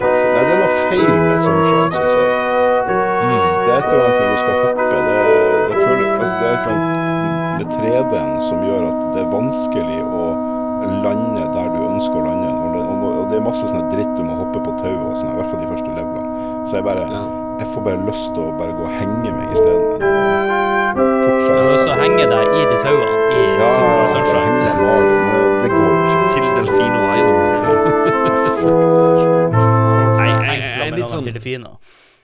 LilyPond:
<<
  \new Staff \with { instrumentName = "trumpet" } { \time 4/4 \tempo 4 = 63 b'4. cis''8 dis''4 cis''4 | dis''4 b'4 e''8 fis''8 gis''4 | fis''1~ | fis''1~ |
fis''1~ | fis''4 g''4 e''4. d''8 | c''2 b'4 c''4 | b'4 a'4 gis'4 a'4 | }
  \new Staff \with { instrumentName = "horn" } { \time 4/4 fis'4 gis'8 ais'8 b'4 ais'4 | b'4 fis'4 b'2~ | b'1~ | b'1~ |
b'1~ | b'2 c''4 b'4 | a'2 g'2~ | g'8 f'8 e'2. | }
  \new Staff \with { instrumentName = "trombone" } { \time 4/4 dis'4 e'4 fis'2~ | fis'4 dis'4 e'2 | dis'1~ | dis'1~ |
dis'1~ | dis'4 e'8 f'8 g'4 e'4~ | e'4 d'2 e'4 | d'4. c'8 b4 c'4 | }
  \new Staff \with { instrumentName = "tuba" } { \time 4/4 b4 e4 b4 fis4 | b4. a8 g8 fis8 e4 | b1~ | b1~ |
b1~ | b8 a8 g4 c'4 gis4 | a8 g8 fis4 g4 e8 fis8 | g8 gis8 a4 e4 a,4 | }
>>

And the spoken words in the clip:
Det, er nei, det er noe feil med Sunshine, syns jeg. Mm. Det er et eller annet når du skal hoppe. Det, det, føler, altså det er et eller annet med 3D-en som gjør at det er vanskelig å lande der du ønsker å lande. Og det, og, det er masse sånn dritt du må hoppe på tau og sånn, i hvert fall de første levelene. Så jeg bare Ja. Jeg får bare lyst til å bare gå og henge meg isteden enn å fortsette Du har lyst til å henge deg i de tauene i Ja, Super ja, Mario ja, bare Sunshine. henge av Mario, men det, det går jo ikke. Til. Delfino Island. Nei, fuck det der spillet der. Rolf er hengt noen sånn- delfiner.